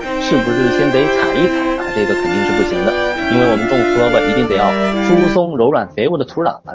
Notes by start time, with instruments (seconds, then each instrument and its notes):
0.00 cello C4, viola D#4, violin C5 G5
0.46 cello D4, viola F4
0.91 cello E4, viola G4
1.35 cello C4, viola E4
1.79 cello F4, viola F4, violin A5
2.24 cello D4, violin F5
2.69 cello B3, violin D5 G5
3.15 cello C#4, viola E4, violin E5
3.56 cello D4, viola F4, violin F5
4.04 viola A4, violin D5
4.49 cello G3, viola A#4, violin E5
4.92 viola E4, violin F5
5.16 violin G5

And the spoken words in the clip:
是不是先得踩一踩啊？这个肯定是不行的，因为我们种胡萝卜一定得要疏松、柔软、肥沃的土壤啊。